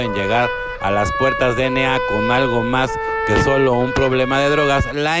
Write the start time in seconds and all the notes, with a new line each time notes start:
0.00 B4
0.79 C#5
1.62 B4
2.86 A4
3.72 B4
4.10 C#5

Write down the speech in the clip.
en llegar a las puertas de NA con algo más que solo un problema de drogas, la